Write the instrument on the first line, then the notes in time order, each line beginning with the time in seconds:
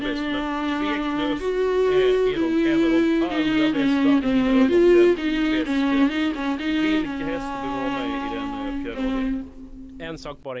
viola
0.00 D4
1.40 F#4
2.35 E4
3.30 D#4
3.73 C#4
4.22 C4
4.68 F4
5.17 D#4
5.65 C#4
6.09 D#4
6.34 C#4
6.59 D#4
7.04 C#4
8.94 C4